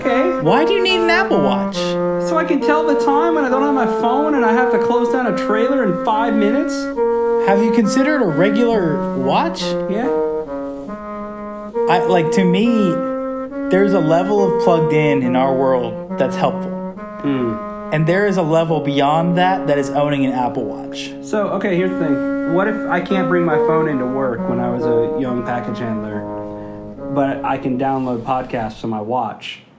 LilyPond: \new Staff \with { instrumentName = "bassoon" } { \time 4/4 \tempo 4 = 69 c'8 ais8 a8 g8 f4 ais4 | a4 ais4 c'4 cis'4 | ais4 c'8 cis'8 fis4 f8 dis8 | cis8 gis4 ais4 c'4 cis'8~ |
cis'8 ais4 f4 fis4 gis8~ | gis4. cis2~ cis8~ | cis4 cis'4. c'8 ais8 gis8 | fis8 dis8 gis4 gis,4 cis4 | }